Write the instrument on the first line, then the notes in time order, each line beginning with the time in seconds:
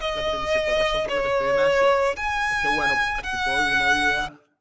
violin
0.00 D#5
1.08 C#5
2.16 G#5
3.23 F#5